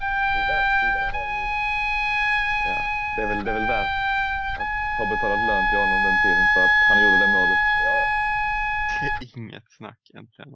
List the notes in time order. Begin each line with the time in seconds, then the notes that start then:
0.00 G5
1.13 G#5
3.45 G5
4.58 G#5